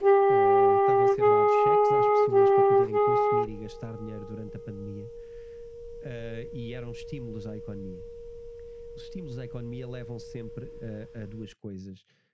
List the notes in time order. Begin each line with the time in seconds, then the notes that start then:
0.00 G4
1.16 G#4
2.28 G4
2.89 G#4
3.45 A#4